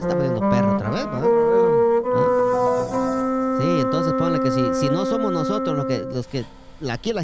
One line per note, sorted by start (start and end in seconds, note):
0.00 0.38 F3
0.38 0.80 G3
0.82 1.21 G#3
1.21 2.02 A#3
2.02 2.84 B3
2.89 6.18 C4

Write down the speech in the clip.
está poniendo perro otra Ah, vez, ¿va? Otra vez. ¿Ah? Sí, entonces ponle que si, si no somos nosotros los que, los que aquí la